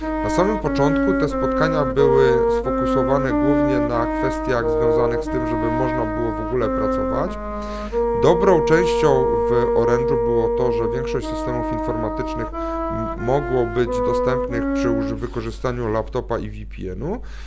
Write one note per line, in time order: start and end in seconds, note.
0.00 0.63 D#4
0.63 1.29 C#4
1.29 1.95 C4
1.96 2.62 A#3
2.62 3.28 C4
3.28 3.91 D4
3.91 4.57 D#4
4.59 5.24 D#3
5.24 6.56 D#4
6.59 7.24 C4
7.24 7.90 G#3
7.90 11.20 A#3
11.20 12.51 D#4
12.51 13.17 E4
13.17 13.83 F4
13.84 14.48 B3
14.48 15.13 C#4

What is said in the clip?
Na samym początku te spotkania były sfokusowane głównie na kwestiach związanych z tym, żeby można było w ogóle pracować. Dobrą częścią w Orange'u było to, że większość systemów informatycznych mogło być dostępnych przy wykorzystaniu laptopa i VPN-u